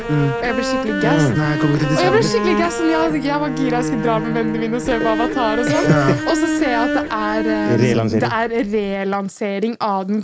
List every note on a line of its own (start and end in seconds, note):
0.00 0.44 A#3
0.47 0.87 C4
0.87 1.31 D4
1.32 1.76 D#4
1.82 2.20 C4
2.20 2.64 G#3
2.66 3.09 A#3
3.09 4.86 D#3
4.87 5.31 D#4
5.32 6.17 D4
6.17 6.61 D#4
6.61 7.05 D4
7.07 7.95 D#4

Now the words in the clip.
Og jeg ble skikkelig. Nei, jeg kommer til Og jeg ble skikkelig gass sånn, jeg, jeg var gira, jeg skulle dra med vennene mine og se på Avatar. Og sånn Og så ser jeg at det er, eh, det er relansering av den